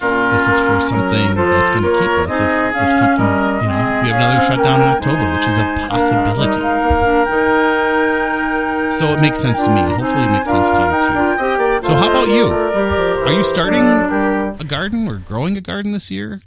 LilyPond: <<
  \new Staff \with { instrumentName = "flute" } { \time 4/4 \tempo 4 = 132 ais'2. c''4 | cis''4 dis''4 f''4 dis''4~ | dis''4 f''4 g''4 gis''4~ | gis''4 f''4 dis''8 f''4. |
g''1~ | g''8. gis''16 g''8. ais''16 gis''4 f''4 | g''2 f''8 dis''8 d''4~ | d''4 c''4 d''4 ais'4 | }
  \new Staff \with { instrumentName = "oboe" } { \time 4/4 f'2 ais'4 a'4 | ais'4 gis'2 ais'4 | gis'2 ais'4 c''4~ | c''4 ais'2.~ |
ais'1~ | ais'2 c''4 ais'4~ | ais'4 dis''8 d''8 c''4 ais'4~ | ais'2 a'4 g'4 | }
  \new Staff \with { instrumentName = "clarinet" } { \time 4/4 cis'2. f'4~ | f'4 dis'4 cis'2 | c'4 cis'2 dis'4~ | dis'4 d'4 dis'4. d'8 |
dis'1~ | dis'4 f'4 dis'4 f'4 | dis'8 f'8 g'4 f'2 | g'2 d'2 | }
  \new Staff \with { instrumentName = "bassoon" } { \time 4/4 ais,4 ais4 fis4 f4 | ais4 c'4 cis'4 g4 | gis4 cis'8 c'8 ais4 gis4~ | gis4 ais8 gis8 g8 gis8 ais4 |
dis1 | dis'4 d'4 c'4 d'4 | dis'8 d'8 c'8 ais8 a4 ais8 a8 | g8 f8 e4 fis4 g4 | }
>>